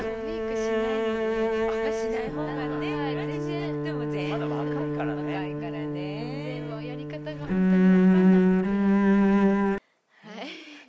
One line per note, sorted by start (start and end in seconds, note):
0.00 2.27 A3
2.27 7.46 D3
7.49 8.63 F#3
8.63 9.78 G3